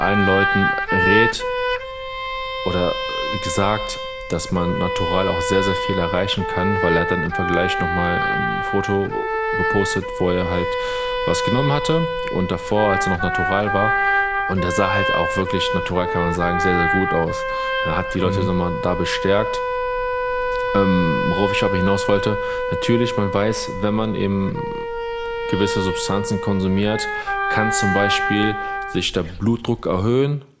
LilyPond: \new Staff \with { instrumentName = "oboe" } { \time 4/4 \tempo 4 = 66 g'4 a'8 b'8 c''2~ | c''4 b'2 a'4 | g'2 a'4 b'4~ | b'2 g'8 fis'8 g'4 |
c''4 b'8 a'8 g'4 c''4 | b'1~ | b'2. ais'4~ | ais'4. gis'8 g'2 | }